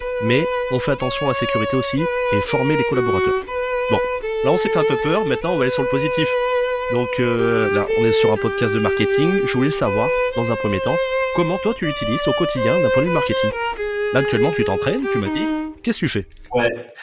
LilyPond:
\new Staff \with { instrumentName = "violin" } { \time 4/4 \tempo 4 = 122 b'2 cis''2 | b'4 ais'4 fis'4 b'4~ | b'8 a'2~ a'8 b'4~ | b'2. g'4 |
a'4 g'2. | b'4 c''2. | d''4. c''4 b'8 c''8 ais'8 | gis'2~ gis'8 g'8 dis'4 | }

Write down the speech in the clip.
mais on fait attention à la sécurité aussi et former les collaborateurs. Bon, là, on s'est fait un peu peur. Maintenant, on va aller sur le positif. Donc euh, là, on est sur un podcast de marketing. Je voulais savoir, dans un premier temps, comment toi tu l'utilises au quotidien d'un point de vue marketing? Là, actuellement, tu t'entraînes, tu m'as dit, Qu'est-ce que tu fais? Ouais.